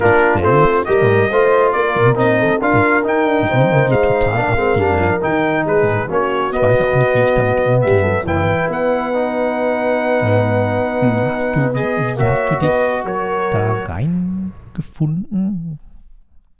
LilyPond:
<<
  \new Staff \with { instrumentName = "trumpet" } { \time 4/4 \tempo 4 = 138 ais'4 c''4 dis''2 | d''4 dis''4 f''4 g''4~ | g''4 f''2. | g''4 b'4 cis''4 dis''4~ |
dis''2 e''4 g''4 | fis''1~ | fis''2. dis''4 | e''4 dis''4 cis''2 | }
  \new Staff \with { instrumentName = "horn" } { \time 4/4 f'2 ais'4 c''4 | ais'4. a'8 ais'2 | c''2 ais'2~ | ais'4 gis'4 fis'2~ |
fis'2 g'8 a'8 b'4~ | b'1~ | b'1 | cis''4 b'4 ais'2 | }
  \new Staff \with { instrumentName = "trombone" } { \time 4/4 d'4 c'4 g'4 f'4~ | f'4 dis'4 f'4 dis'4~ | dis'2 d'8 c'8 d'4 | dis'2 cis'4 b4~ |
b2. e'4~ | e'4 dis'2.~ | dis'2. gis'4 | fis'1 | }
  \new Staff \with { instrumentName = "tuba" } { \time 4/4 ais4 a4 g4 a4 | ais4 c'4 d'4 dis'8 d'8 | c'8 ais8 gis4 ais8 gis8 g8 f8 | dis4 gis4 ais4 b4~ |
b2 g8 fis8 e4 | b1~ | b1 | ais4 b4 fis2 | }
>>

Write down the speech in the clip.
dich selbst und irgendwie, das, das nimmt man dir total ab, diese, diese, ich weiß auch nicht, wie ich damit umgehen soll. Ähm, Hm. Hast du, wie, wie hast du dich da reingefunden?